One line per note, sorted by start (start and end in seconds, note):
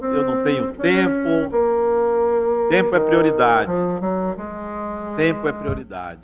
0.00 0.72 C4
0.77 1.50 C#4
1.51 2.93 A#3
2.93 3.65 D#3
3.66 4.00 F3
4.00 4.36 F#3
4.37 5.81 G#3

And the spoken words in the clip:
eu não tenho tempo. Tempo é prioridade. Tempo é prioridade.